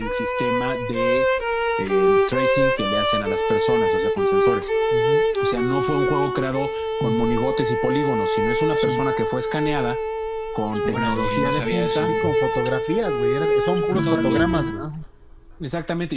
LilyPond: \new Staff \with { instrumentName = "violin" } { \time 4/4 \tempo 4 = 129 b'2 c''4 ais'4 | g'4 c''4 d''4 a'4~ | a'4 g'4 a'4. g'8 | fis'2 a'2~ |
a'1~ | a'2. gis'8 ais'8 | b'4 a'2. | gis'2 e'2 | }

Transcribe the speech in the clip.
el sistema de el tracing que le hacen a las personas, o sea, con sensores. O sea, no fue un juego creado con monigotes y polígonos, sino es una Sí. persona que fue escaneada con tecnología no de punta. Sí, con fotografías, güey. Son puros Fotografía, fotogramas, güey. Exactamente,